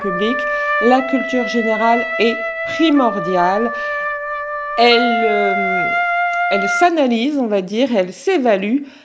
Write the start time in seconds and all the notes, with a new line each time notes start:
0.00 D5
0.97 E5
2.95 D5
4.90 F5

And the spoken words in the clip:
publique, la culture générale est primordiale. Elle, euh, elle s'analyse, on va dire, elle s'évalue